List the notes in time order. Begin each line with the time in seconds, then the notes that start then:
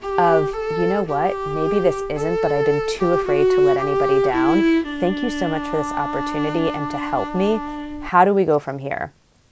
0.02 G4
0.52 A4
1.08 G4
2.15 A4
2.99 G4
3.25 F#4
3.78 G4
4.33 E4
4.84 D4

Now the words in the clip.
of, you know what, maybe this isn't, but I've been too afraid to let anybody down. Thank you so much for this opportunity and to help me. How do we go from here?